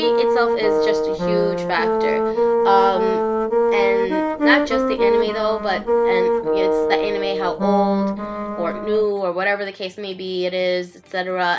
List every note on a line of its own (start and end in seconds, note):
0.00 0.58 A#3
0.59 1.18 D#3
1.18 1.76 F3
1.76 2.34 A3
2.34 2.92 A#3
2.93 3.49 A3
3.49 4.07 A#3
4.09 4.38 D#4
4.38 4.68 D4
4.68 4.96 C4
4.96 5.25 A#3
5.25 5.83 G#3
5.85 6.42 A#3
6.42 7.58 D#3
7.58 8.16 G3
8.16 9.03 G#3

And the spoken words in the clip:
itself is just a huge factor. Um and not just the anime though, but and it's the anime how old or new or whatever the case may be it is, etc.